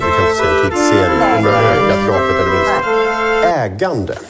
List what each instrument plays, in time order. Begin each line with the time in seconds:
0.00 bassoon A3, clarinet A4, trumpet C5, violin E5
0.37 clarinet G4, trumpet B4
0.70 bassoon D4, clarinet F4, trumpet A4, violin F5
1.05 bassoon C4, clarinet E4
1.41 bassoon B3, clarinet G4, trumpet D5
1.78 bassoon G3
2.11 bassoon C4, trumpet C5, violin E5
2.46 bassoon B3
2.81 bassoon A3, clarinet A4, violin F5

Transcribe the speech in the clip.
Vi kan inte se en tidsserie. Nej, om det har nej. ökat gapet eller minskat. Ägande.